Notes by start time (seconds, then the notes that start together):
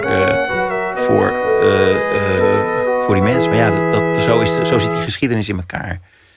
0.00 A#3 C#4 C#5 F#5
0.47 F#3 F#4 B4
0.69 A#4 E5
0.95 B3 B4 D#5
1.44 A3
1.90 G#3 G#4
2.35 B3 A4
2.85 F#4
3.20 E5
3.31 E3 G#4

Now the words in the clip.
eh, voor, eh, eh, voor die mensen. Maar ja, dat, dat, zo, is, zo zit die geschiedenis in elkaar.